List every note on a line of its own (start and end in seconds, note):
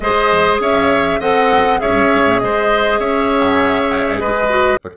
0.00 0.59 G#3
0.00 1.21 G#4
0.00 0.61 C5
0.00 0.58 D#5
0.59 1.20 C#4
0.59 1.20 C#5
0.59 1.21 E5
1.20 1.80 C4
1.20 1.78 A4
1.20 1.79 D#5
1.20 1.79 F#5
1.78 2.41 C#4
1.78 4.48 G#4
1.78 2.41 C#5
1.78 2.39 E5
2.39 2.99 G#3
2.39 2.99 C5
2.39 2.99 D#5
2.99 4.19 C#4
2.99 4.19 C#5
2.99 4.19 E5
4.19 4.77 G#3
4.19 4.77 B4
4.19 4.77 D#5
4.49 4.77 F#4